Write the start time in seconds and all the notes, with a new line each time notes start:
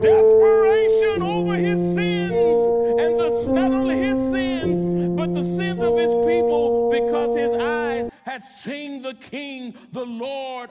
0.00 A3
1.15 F3
2.29 A#3
3.46 C4
4.63 F3
5.77 A#3